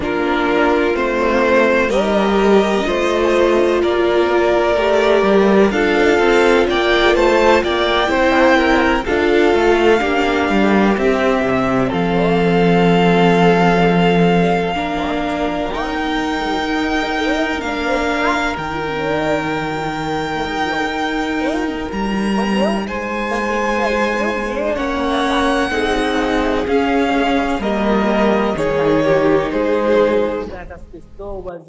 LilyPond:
<<
  \new Staff \with { instrumentName = "violin" } { \time 4/4 \tempo 4 = 63 ais'4 c''4 dis''2 | d''2 f''4 g''8 a''8 | g''4. f''2 e''8~ | e''8 f''2.~ f''8~ |
f''8 g''2 f''4 g''8~ | g''2. ais''4 | gis''2 fis''2 | f''4 dis''4 cis''4 c''4 | }
  \new Staff \with { instrumentName = "violin" } { \time 4/4 f'2 ais'4 c''4 | ais'2 a'4 d''8 c''8 | d''8 c''8 ais'8 a'4 g'4.~ | g'8 a'2. ais'8~ |
ais'1~ | ais'1 | c''2 cis''4 gis'4~ | gis'4 ais'4 gis'8 g'8 gis'4 | }
  \new Staff \with { instrumentName = "viola" } { \time 4/4 d'4 c'4 g'4 f'4~ | f'4 g'4 f'2~ | f'8 e'4 f'4 d'4 c'8~ | c'2.~ c'8 d'8~ |
d'8 dis'2 d'4 dis'8~ | dis'1~ | dis'2 cis'4 dis'4 | cis'4 ais4 dis'2 | }
  \new Staff \with { instrumentName = "cello" } { \time 4/4 ais4 a4 g4 a4 | ais4 a8 g8 d'8 c'8 ais8 a8 | ais8 c'4 d'8 a8 ais8 g8 c'8 | c8 f2. ais8~ |
ais8 dis'2 ais4 dis8~ | dis4. dis'4. g4 | gis2 ais4 c'4 | cis'4 g4 dis4 gis4 | }
>>